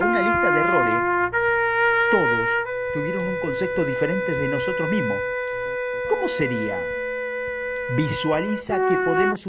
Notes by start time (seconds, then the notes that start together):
0.00 F4
1.32 A#4
2.65 B4
8.68 F#4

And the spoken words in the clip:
una lista de errores, todos tuvieron un concepto diferente de nosotros mismos. ¿Cómo sería? Visualiza que podemos